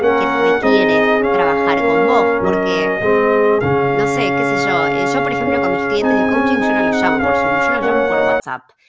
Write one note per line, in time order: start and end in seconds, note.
0.00 0.60 A#3
0.00 0.61 C#4
0.00 0.60 A#4
0.00 0.62 F#5
0.60 1.19 C4
0.60 1.21 D#4
0.60 1.80 G#4
0.60 1.22 D#5
1.19 1.79 C#4
1.19 3.01 C#4
1.19 2.43 F5
1.79 2.39 A#3
1.79 3.01 A#4
2.40 3.00 F#3
2.40 3.60 D#5
3.00 3.60 G#3
3.00 3.61 C4
3.00 7.81 G#4
3.60 5.42 C#3
3.60 6.00 C#4
3.60 6.00 F5
5.44 6.01 C#4
6.00 7.21 C4
6.00 6.29 D#4
6.00 6.92 G#5
6.29 6.59 C#4
6.59 7.19 D#4
6.92 7.19 F#5
7.19 8.10 C#4
7.19 7.82 C#4
7.19 7.79 F5
7.81 8.40 A#3
7.81 8.40 C#5
7.81 8.40 F#5
8.10 8.40 D#4